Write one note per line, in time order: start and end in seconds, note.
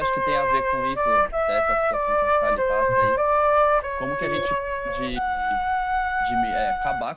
0.00 0.95 C5
0.95 1.27 D5
1.31 1.93 E5
1.93 2.56 D5
2.57 3.17 C5
3.17 3.80 D5
3.82 5.09 C#5
5.14 7.03 F#5